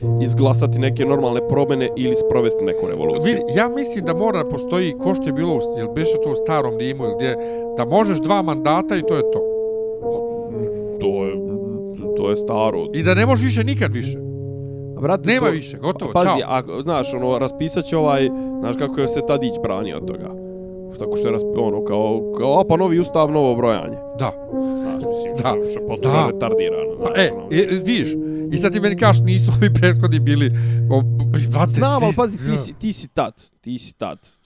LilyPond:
\new Staff \with { instrumentName = "tuba" } { \time 4/4 \tempo 4 = 60 ais,4 ais4 a4 ais4 | b4 c'8 ais8 a4 ais4 | dis'4 a4 ais8 gis8 g4 | gis4 gis,4 cis2~ |
cis4 cis'4 c'4 ais4 | fis4 gis2 cis'4~ | cis'8 c'8 ais8 gis8 g8 a8 ais8 fis8 | dis8 f8 ais,2. | }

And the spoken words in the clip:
izglasati neke normalne promjene ili sprovesti neku revoluciju. Vidi, ja mislim da mora postoji, ko što je bilo, jel beše to u starom Rimu ili gdje, da možeš dva mandata i to je to. To je, to je staro. I da ne možeš više nikad više. A brate, Nema to, više, gotovo, Pazi, čao. a, znaš, ono, raspisat će ovaj, znaš kako je se Tadić branio od toga. Tako što je rasp, ono, kao, kao, a pa novi ustav, novo brojanje. Da. Znaš, mislim, Da, što, što je potpuno retardirano. Znaš, Pa, e, ono, e, vidiš, i sad ti meni kažeš nisu ovi prethodni bili, o, brate, Znam, ali pazi, ti si, ti si tad, ti si tad.